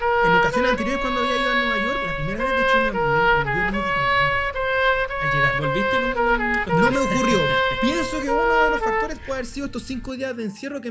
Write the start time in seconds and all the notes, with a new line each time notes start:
0.00 A#4
0.51 B4
0.76 C#5
2.38 C5
2.93 A#4
3.45 G#4
3.72 C#5
4.54 C5
5.09 C#5
5.62 C5
6.15 A#4
6.38 G#4
6.68 A#4
6.91 C5
8.27 A#4
8.80 A4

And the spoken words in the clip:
en ocasiones anteriores cuando había ido a Nueva York, la primera vez de hecho yo me, me anduve medio deprimiendo acá, al llegar. ¿Volviste como con.? con No me ocurrió. Pienso que uno de los factores puede haber sido estos cinco días de encierro que